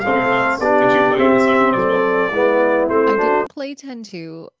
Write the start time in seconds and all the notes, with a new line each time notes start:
0.00 A3 C4 A4 F5
0.59 B3 D4 G4 D5
1.17 C4 E5
1.72 F#3 A4 D5
2.30 G#3 B3 E4
2.89 A3 C4 C5
3.17 D4 F#4